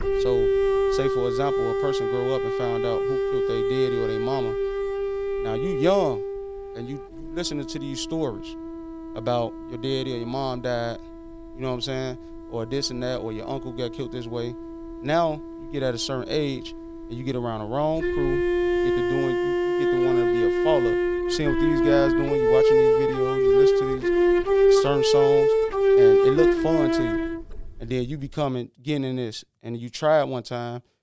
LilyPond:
\new Staff \with { instrumentName = "viola" } { \time 4/4 \tempo 4 = 70 g'1~ | g'1~ | g'16 e'2.~ e'8.~ | e'1~ |
e'1~ | e'4 f'2.~ | f'4 e'4 a'4 g'4 | f'8 g'8 a'4 g'8. f'16 e'4 | }